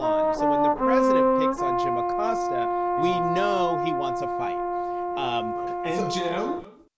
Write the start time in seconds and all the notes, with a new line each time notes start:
0.00 D#4
0.37 D4
0.78 C4
1.56 F4